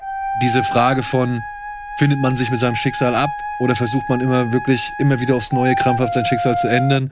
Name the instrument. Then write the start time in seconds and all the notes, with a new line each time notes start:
flute
0.00 G5
0.98 G#5
5.50 G5
6.00 F5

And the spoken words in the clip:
diese Frage von findet man sich mit seinem Schicksal ab oder versucht man immer wirklich immer wieder aufs neue krampfhaft sein Schicksal zu ändern?